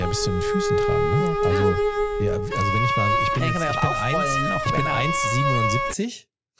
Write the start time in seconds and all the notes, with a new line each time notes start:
0.00 G#4
2.51 C#5
3.39 D#5
4.64 C#5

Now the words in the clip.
ja bis zu den Füßen tragen, ne? Ja, klar. Also, ja, also wenn ich mal, ich bin Ja, jetzt, ich bin ja auch 1, aufrollen noch, ich bin wenn er- 1,77